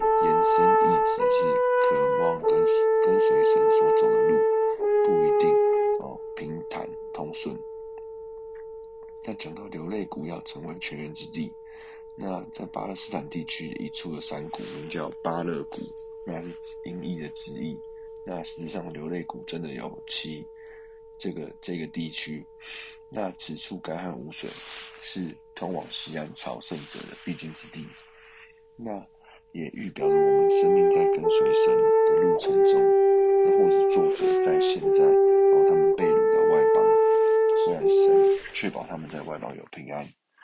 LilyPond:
\new Staff \with { instrumentName = "horn" } { \time 4/4 \tempo 4 = 50 a'4 b'4 a'2 | gis'4 a'2.~ | a'1~ | a'1~ |
a'1~ | a'1~ | a'4 g'4 a'4 g'4~ | g'8 fis'8 g'4 a'4. g'8 | }